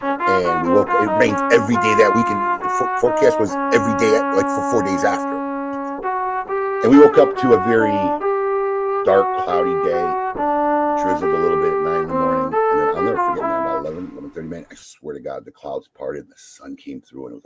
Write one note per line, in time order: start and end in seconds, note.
0.01 0.19 C#4
0.19 0.40 F4
0.44 0.64 F#4
0.64 0.86 C4
0.87 1.06 F4
1.06 1.27 D#4
1.27 1.71 C#4
1.73 2.60 F4
2.61 3.04 F#4
3.05 3.47 D#4
3.47 6.03 C#4
6.03 6.46 F#4
6.48 6.91 G4
6.92 7.12 A4
7.12 7.34 G4
7.35 7.78 F#4
7.78 8.20 D4
8.20 9.06 G4
9.06 9.48 F#4
9.48 9.92 G4
9.92 10.35 F#4
10.37 11.21 D4
11.21 12.07 G4
12.08 12.51 C4
12.51 12.95 A4
12.95 13.15 G4
13.15 13.37 F4
13.40 13.83 E4